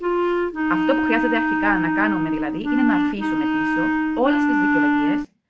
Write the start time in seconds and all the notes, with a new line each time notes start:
0.00 F4
0.52 D#4
2.61 D4
3.18 D#4
4.21 D4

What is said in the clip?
Αυτό που χρειάζεται αρχικά να κάνουμε δηλαδή είναι να αφήσουμε πίσω όλες τις δικαιολογίες